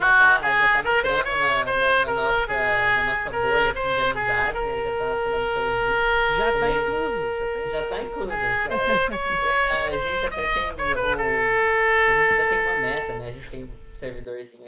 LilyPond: \new Staff \with { instrumentName = "oboe" } { \time 4/4 \tempo 4 = 145 fis'4 gis'4 ais'8 c''8 cis''4 | c''4 ais'4 gis'2 | ais'4 c''4 gis'4 ais'4~ | ais'1~ |
ais'1 | gis'4 c''4 cis''2 | c''4 dis''4 cis''8 b'8 a'4~ | a'1 | }